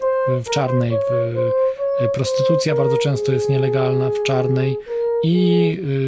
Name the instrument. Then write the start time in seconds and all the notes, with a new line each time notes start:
horn
0.00 C5
0.46 A#4
0.65 C5
0.88 C#5
1.34 C5
1.76 C#5
2.22 C5
2.66 A#4
3.09 G#4
4.86 A#4
5.31 G#4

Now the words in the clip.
w czarnej, w prostytucja bardzo często jest nielegalna w czarnej i